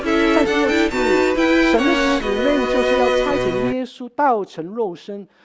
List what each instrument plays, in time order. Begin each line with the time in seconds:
0.00 cello C#4, viola E4, violin A4 E5
0.45 cello D4, viola D4, violin F#5
0.68 viola E4, violin G5
0.90 cello D#4, viola F#4, violin B4 A5
1.35 viola E4, cello E4, violin G5
1.76 cello A#3, viola C#4, violin C#5 F#5
2.20 cello B3, viola F#4, violin B4 D#5
3.30 cello B2